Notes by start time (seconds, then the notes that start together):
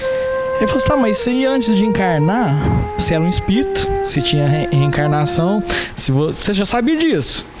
0.00 C5
1.17 A#4
2.33 G#4
3.51 G4
4.13 F4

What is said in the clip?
Ele falou assim, tá, mas você antes de encarnar, você era um espírito, você tinha re- reencarnação, se vo- você já sabia disso.